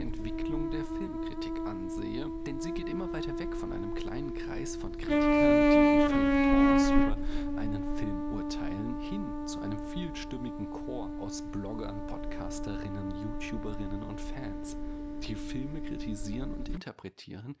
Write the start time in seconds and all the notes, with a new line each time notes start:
0.00 E4
5.08 D4
6.09 C#4
7.10 D4